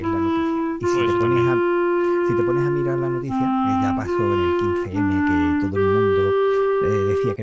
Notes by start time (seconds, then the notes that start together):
0.00 E4
0.79 F4
3.25 C4
4.03 F4
4.92 D4
5.72 G4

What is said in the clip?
es la noticia. Y si pues te pones a, si te pones a mirar la noticia, que ya pasó en el 15M, que todo el mundo eh, decía que